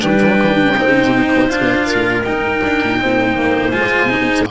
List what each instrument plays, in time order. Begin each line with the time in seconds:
0.00 double bass G3, cello D4, clarinet B4, oboe G5
0.77 double bass C4, cello D#4, clarinet C5
1.49 double bass D4, cello F4, oboe F5
1.86 clarinet A#4
2.23 double bass D#4, cello D#4, oboe G5
2.62 double bass D4
2.99 double bass C4, clarinet C5
3.34 double bass A#3
3.71 double bass G#3, cello F4, oboe G#5
4.09 cello D#4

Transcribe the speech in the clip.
schon vorkommen, mal irgendeine so Kreuzreaktion mit einem Bakterium oder irgendwas anderem zu